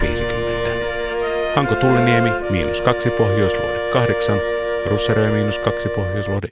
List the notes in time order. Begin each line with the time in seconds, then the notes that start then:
0.00 A#2 F4 A#4 D5
0.81 A#3
1.20 D#5
1.62 A3 C5 F5
2.41 A#3 A#4 D5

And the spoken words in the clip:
50. Hanko Tulliniemi miinus kaksi, pohjoisluode kahdeksan, Russerö miinus 2 pohjoisluode